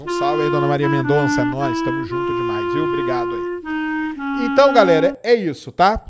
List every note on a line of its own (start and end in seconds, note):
0.04 0.80 F4
0.80 1.03 E4
1.03 1.54 D4
1.57 2.08 E4
2.08 3.62 F4
3.62 4.14 D#4
4.15 5.15 C#4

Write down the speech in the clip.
Um salve aí, dona Maria Mendonça. É nós, estamos junto demais, viu? Obrigado aí. Então, galera, é isso, tá?